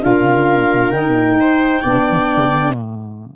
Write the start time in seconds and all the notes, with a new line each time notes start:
0.00 D4 F4 A#4 F5
0.90 D#4 G5
1.40 C5
1.81 B3 D4 D5